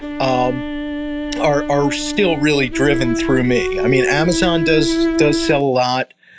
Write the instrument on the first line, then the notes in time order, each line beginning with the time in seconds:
viola
0.00 D4
2.71 E4
3.45 F#4
4.17 E4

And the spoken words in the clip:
um, are are still really driven through me. I mean, Amazon does does sell a lot,